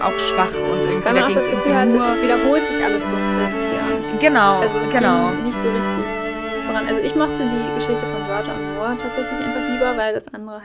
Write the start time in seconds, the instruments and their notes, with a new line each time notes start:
0.00 cello A3, viola G4, violin C#5 E5
0.51 cello D3, viola F#4, violin A4 D5
1.01 cello B3, viola G4, violin B4
1.27 viola F#4
1.52 viola G4
2.01 cello C#4, viola E4, violin A4 E5
2.51 cello D4, viola D4, violin F#5
2.99 cello G3, violin B4 E5
3.49 cello A3, viola C#4, violin A4
3.99 cello D3, viola D4, violin F#5
5.51 cello G3, violin B4 E5
6.04 cello A3, violin A4
6.53 viola C#4
7.00 cello D3, viola D4, violin F#5
8.98 cello D4, violin F5